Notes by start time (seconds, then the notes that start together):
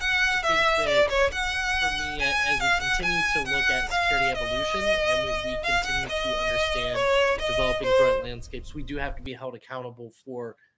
0.00 F#5
0.42 E5
0.86 D5
1.09 C#5
1.31 F#5
2.19 G#5
2.60 F5
2.80 F#5
3.02 G#5
3.44 F#5
3.90 F5
4.34 D#5
5.63 F5
5.84 F#5
6.09 D#5
6.94 C#5
7.39 D#5
7.83 C5